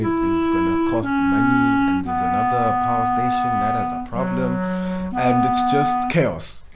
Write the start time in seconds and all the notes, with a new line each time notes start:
0.00 E4
1.01 C#4
2.03 B3
4.13 F#3
5.12 B3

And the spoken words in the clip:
it is gonna cost money, and there's another power station that has a problem, and it's just chaos.